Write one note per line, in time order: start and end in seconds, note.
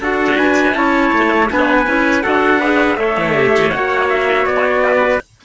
0.00 0.74 D4
0.00 0.73 F#4
0.00 0.37 A4
0.00 0.37 F#5
0.37 0.75 B4
0.37 0.74 G#5
0.73 1.11 C#4
0.73 1.47 E4
0.73 1.50 C#5
0.73 1.48 A5
1.12 1.49 A3
1.48 1.86 B3
1.48 1.85 D4
1.48 2.23 B4
1.48 2.22 G#5
1.86 2.23 C#4
1.86 2.22 E4
2.22 2.97 D4
2.22 2.59 F#4
2.22 2.59 A4
2.22 2.96 F#5
2.59 2.96 G#4
2.59 2.96 B4
2.96 3.71 A3
2.96 3.33 A4
2.96 4.84 C#5
2.96 3.70 E5
3.34 3.71 G4
3.70 4.46 A#3
3.70 5.20 F#4
3.70 4.07 F#5
4.09 4.46 E5
4.46 5.20 B3
4.46 5.20 D5
4.84 5.20 B4